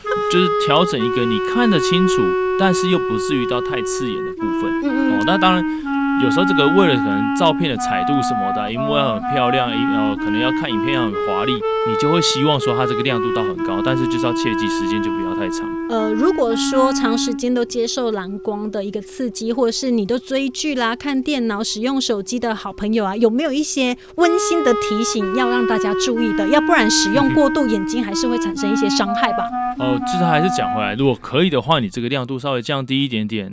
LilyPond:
\new Staff \with { instrumentName = "clarinet" } { \time 4/4 \tempo 4 = 62 gis'4 fis'2.~ | fis'8 e'8 dis'4 cis'2 | b4 a8 b8 cis'8 dis'8 e'8 gis'8 | a'4 gis'8 fis'8 e'2~ |
e'8 dis'8 cis'4 fis'2~ | fis'1~ | fis'4 gis'4 fis'4 dis'4~ | dis'4 e'8 cis'8 ais8 b16 cis'16 b4 | }